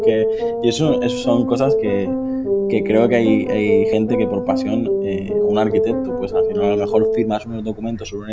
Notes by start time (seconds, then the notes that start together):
0.00 A3
0.39 A#3
0.84 B3
1.23 C4
1.64 A3
1.84 B3
2.04 C4
2.44 G3
3.23 C4
3.45 B3
3.65 A3
4.08 B3
4.46 C4
4.84 G3
5.28 G#3
5.69 A3
5.90 C4
6.07 B3
6.31 A3
6.49 G#3
6.90 A3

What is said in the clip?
qué. Y eso, eso son cosas que, que creo que hay, gente que por pasión, eh, un arquitecto, pues al final a lo mejor firmas unos documentos sobre un